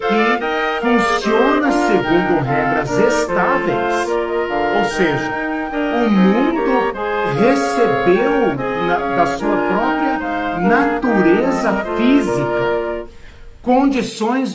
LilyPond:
<<
  \new Staff \with { instrumentName = "flute" } { \time 4/4 \tempo 4 = 147 f''4 g''4 f''4 dis''4 | f''4 g''4 f''4 d''4 | c''4 f''4 d''8 dis''8 f''4 | g''2. gis''4 |
ais''4 gis''4 f''2 | g''4 gis''4 f''4 gis''4 | g''4 f''2 dis''4~ | dis''2 d''2 | }
  \new Staff \with { instrumentName = "oboe" } { \time 4/4 c''8 d''8 dis''4 d''4 c''4 | ais'2 a'4 ais'4 | a'4 c''4 ais'2~ | ais'2 dis''2 |
cis''4 c''4 cis''2~ | cis''4 dis''4 cis''4 ais'4~ | ais'4 c''4 ais'8 gis'8 g'4 | a'8 ais'8 c''4 ais'2 | }
  \new Staff \with { instrumentName = "clarinet" } { \time 4/4 a'4 ais'4. gis'8 g'4 | f'4 dis'8 d'8 c'4 d'8 dis'8 | f'1 | dis'2 ais'4 dis'8 f'8 |
g'4 gis'2. | ais'4 gis'2 f'4 | dis'2 d'4 dis'8 d'8 | c'4 f'2. | }
  \new Staff \with { instrumentName = "bassoon" } { \time 4/4 f'4 dis'4 ais4 c'4 | d'4 dis'4 f'4 ais4 | f4 a4 ais4 d4 | dis4 dis'4 d'4 c'4 |
ais4 gis4 cis'4 c'4 | ais4 c'4 cis'4 d'4 | dis'4 gis4 ais4 dis4 | f8 g8 a4 ais2 | }
>>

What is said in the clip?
que funciona segundo regras estáveis, ou seja, o mundo recebeu na, da sua própria natureza física condições